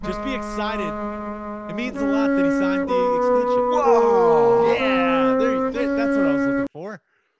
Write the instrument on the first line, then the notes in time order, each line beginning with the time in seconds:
bassoon
0.02 G#3
1.93 C#4
2.86 B3
3.84 A#3
4.77 C4
5.73 C#4